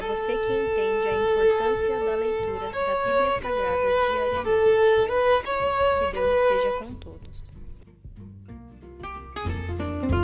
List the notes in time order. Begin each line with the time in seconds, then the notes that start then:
0.00 A4
2.72 C#5
3.43 B4
4.44 A4
5.09 B4
5.45 C#5
6.15 B4